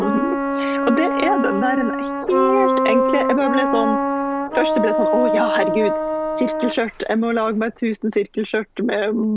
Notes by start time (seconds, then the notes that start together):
0.00 C#4
2.27 C4
3.40 C#4
4.51 D#4